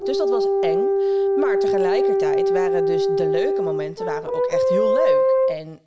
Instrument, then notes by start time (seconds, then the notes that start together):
horn
0.00 G4
3.97 A4
4.26 B4
4.49 C5